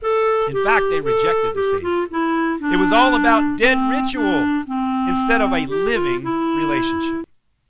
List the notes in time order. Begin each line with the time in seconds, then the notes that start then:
0.02 A4
0.52 G4
1.02 A4
1.54 G4
1.81 F4
2.10 E4
2.59 D4
3.60 C4
4.13 D4
4.67 C4
5.68 G4
5.93 F4
6.22 E4